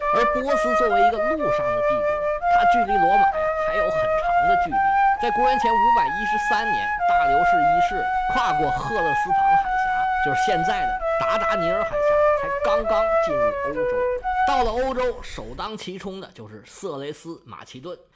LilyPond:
\new Staff \with { instrumentName = "flute" } { \time 4/4 \tempo 4 = 131 d''4 dis''4 f''8 dis''8 d''4~ | d''4~ d''16 f''4 g''4 dis''8.~ | dis''4~ dis''16 f''4 g''4 gis''8.~ | gis''16 ais''4 gis''2 f''8.~ |
f''4~ f''16 fis''2 gis''8.~ | gis''16 g''8. fis''2. | e''2 d''4 cis''8 d''8 | e''4 d''8 cis''8 b'4 fis''4 | }